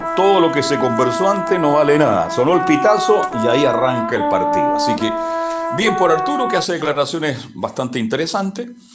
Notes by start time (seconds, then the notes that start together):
0.00 E4
2.50 F#4
3.31 E4
4.17 D4
4.98 E4
5.85 F#4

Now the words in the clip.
todo lo que se conversó antes no vale nada. Sonó el pitazo y ahí arranca el partido. Así que bien por Arturo, que hace declaraciones bastante interesantes.